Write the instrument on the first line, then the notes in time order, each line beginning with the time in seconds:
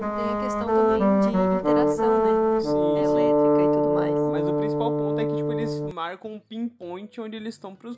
bassoon
0.00 G#3
0.65 A3
0.98 G3
1.32 F#3
1.62 D3
1.97 A3
2.62 D3